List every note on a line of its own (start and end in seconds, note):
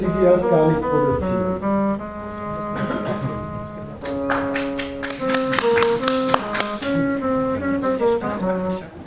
0.03 0.41 G#3
0.41 0.81 A#3
0.81 1.20 B3
1.20 1.60 F#3
1.60 1.98 G3
1.98 3.98 G#3
4.01 5.18 C#3
5.18 5.58 C4
5.61 5.99 A#3
5.99 6.39 C4
6.39 6.79 G#3
6.80 7.20 C#4
7.20 7.59 C4
7.59 7.79 C#4
7.81 7.99 C4
7.99 8.19 A#3
8.21 8.39 G#3
8.39 8.79 F#3